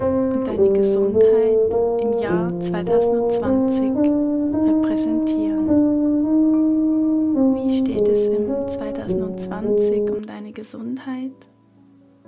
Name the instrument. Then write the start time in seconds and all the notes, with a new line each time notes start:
tuba
0.00 C4
0.56 G3
1.12 A3
1.70 A#3
2.28 F3
2.87 A#3
3.43 C4
3.95 D4
4.52 D#4
5.67 D4
6.22 D#4
7.35 C4
7.94 G#3
8.47 C#4
9.07 F#3
9.62 G#3